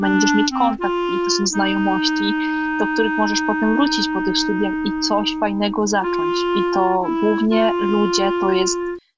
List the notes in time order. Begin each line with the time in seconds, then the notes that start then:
0.00 D4
0.50 C4
0.78 F4
1.49 D#4
6.00 F4
6.99 E4
7.48 F4